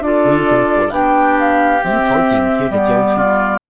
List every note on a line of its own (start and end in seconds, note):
0.00 0.90 D4
0.00 0.90 F4
0.00 0.92 D5
0.06 0.92 A4
0.90 1.80 B3
0.90 1.80 D4
0.90 3.16 G4
0.90 1.38 G5
1.39 1.83 F5
1.81 2.70 C4
1.81 2.71 E5
2.70 3.58 G3
2.70 3.58 B3
2.70 3.58 D5
3.16 3.58 F4